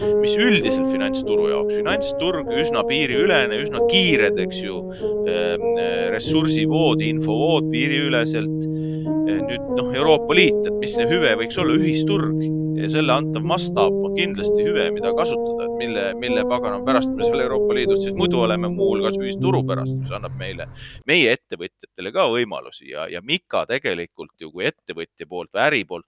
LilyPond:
\new Staff \with { instrumentName = "tuba" } { \time 4/4 \tempo 4 = 96 gis4 c'4 gis4 cis'4 | ais4 gis4 ais8 gis8 fis4 | gis4 ais4 dis2~ | dis2~ dis8 dis'8 cis'8 b8 |
ais8 gis4 ais4 dis4.~ | dis4. f8 g4 gis4 | ais2 b4 c'8 ais8 | gis8 g8 f4 g4 c4 | }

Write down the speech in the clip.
mis üldiselt finantsturu jaoks. finantsturg üsna piiriülene, üsna kiired, eks ju, ehm, ressursivood, infovood piiriüleselt nüüd noh, Euroopa Liit, et mis see hüve võiks olla, ühisturg selle antav mastaap on kindlasti hüve, mida kasutada, et mille, mille pagana pärast me seal Euroopa Liidus siis muidu oleme, muuhulgas ühisturu pärast, mis annab meile, meie ettevõtjatele ka võimalusi ja, ja Mika tegelikult ju kui ettevõtja poolt või äri poolt